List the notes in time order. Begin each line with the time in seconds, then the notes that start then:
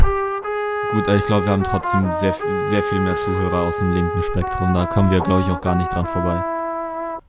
0.02 G4
0.43 G#4
1.60 F#4
1.82 F4
2.03 D#4
2.39 G#4
4.41 F#4
4.78 E4
5.22 C#4
5.65 F#4
6.02 E4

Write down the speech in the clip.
Gut, ich glaube, wir haben trotzdem sehr, sehr viel mehr Zuhörer aus dem linken Spektrum. Da kommen wir, glaube ich, auch gar nicht dran vorbei.